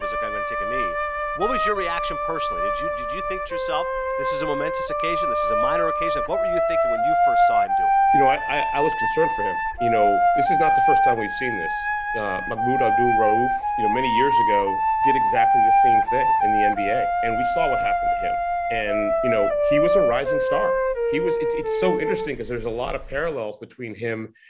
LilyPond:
\new Staff \with { instrumentName = "flute" } { \time 4/4 \tempo 4 = 86 d''2 dis''8 d''4.~ | d''4 c''2 d''4~ | d''4 e''4 f''4 g''4 | a''2 f''4 g''4 |
gis''2 g''4. gis''8 | ais''4 a''4 g''4 a''8 g''8 | f''2. e''4 | d''4 c''4 ais'4 a'4 | }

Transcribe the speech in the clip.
was like, I'm going to take a knee. What was your reaction personally? Did you, did you think to yourself, this is a momentous occasion, this is a minor occasion? What were you thinking when you first saw him do it? You know, I, I, I was concerned for him. You know, this is not the first time we've seen this uh, Mahmoud Abdul Rauf, you know, many years ago, did exactly the same thing in the NBA, and we saw what happened to him. And you know, he was a rising star. He was. It, it's so interesting because there's a lot of parallels between him